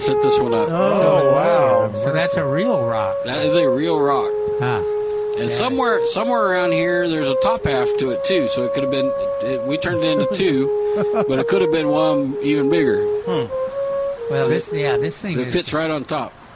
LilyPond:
\new Staff \with { instrumentName = "horn" } { \time 4/4 \tempo 4 = 127 gis'4 ais'8 c''8 cis''4 c''4 | cis''2. c''4 | gis'1 | ais'4 cis''2 c''4 |
gis'4 cis''2.~ | cis''4 c''4 gis'2 | ais'4 c''4 gis'2 | ais'8 c''8 cis''4 ais'4 gis'4 | }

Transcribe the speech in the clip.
set this one up. Oh, wow. So that's a real rock. That is a real rock. Huh. And Yeah. somewhere, somewhere around here, there's a top half to it too. So it could have been. It, we turned it into two, but it could have been one even bigger. Well, this yeah, this thing It is, fits right on top.